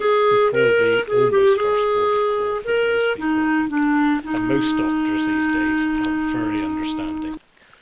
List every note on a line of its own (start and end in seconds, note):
0.00 0.52 G#4
0.52 1.05 A#4
1.07 1.31 G#4
1.31 1.56 G4
1.56 2.61 G#4
2.64 3.17 A#4
3.17 3.68 D#4
3.68 4.21 D4
4.23 7.37 D#4